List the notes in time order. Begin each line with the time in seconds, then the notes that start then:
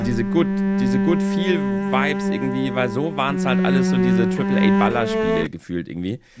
0.00 G3
3.27 F#3
4.38 G3
4.91 A3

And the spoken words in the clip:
diese good, diese good feel Vibes irgendwie, weil so waren es halt alles so diese AAA-Baller-Spiele gefühlt irgendwie.